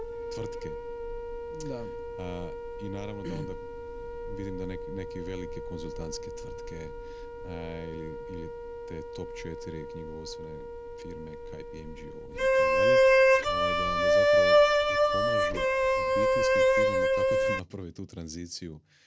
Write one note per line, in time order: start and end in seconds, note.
0.00 12.38 A#4
12.38 13.42 C5
13.43 15.50 D5
15.55 17.60 C5